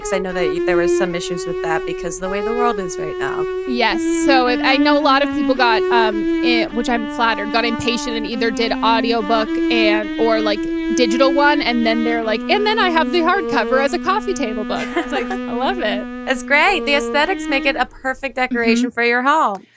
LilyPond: \new Staff \with { instrumentName = "viola" } { \time 4/4 \tempo 4 = 108 gis'8 fis'8 f'4 fis'2 | gis'4 fis'2 e'4 | d'4 cis'4 fis'4 e'4 | d'2. c'4~ |
c'8 d'8 e'4 dis'4 e'4~ | e'4 dis'4 b2 | ais4 b2.~ | b2 ais4 dis'4 | }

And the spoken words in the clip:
Because I know that you- there was some issues with that because the way the world is right now. Yes. So if, I know a lot of people got, um, eh, which I'm flattered, got impatient and either did audiobook and or like digital one, and then they're like, and then I have the hardcover as a coffee table book. And I was like, I love it. It's great. The aesthetics make it a perfect Mm-hmm. decoration for your home.